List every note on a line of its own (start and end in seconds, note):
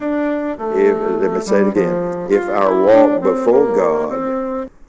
0.00 0.57 D4
0.58 1.45 A3
1.46 1.74 G3
1.74 2.30 F3
2.30 2.59 F4
2.63 2.92 E4
2.92 3.20 D4
3.20 3.50 C4
3.50 4.08 A#3
4.08 4.66 C4